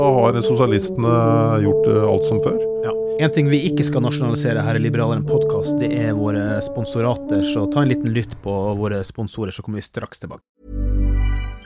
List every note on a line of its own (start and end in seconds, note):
0.00 0.40 G3
0.40 0.61 A3
0.64 0.81 G3
0.81 1.01 F#3
1.03 1.22 E3
1.22 1.62 D3
1.63 3.64 A3
3.64 5.25 D3
5.27 5.65 A3
5.65 6.45 D4
6.47 7.26 C#4
7.26 8.07 D4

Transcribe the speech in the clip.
har sosialistene gjort alt som før. Ja. En ting vi ikke skal nasjonalisere her i Liberaleren podkast, det er våre sponsorater, så ta en liten lytt på våre sponsorer, så kommer vi straks tilbake.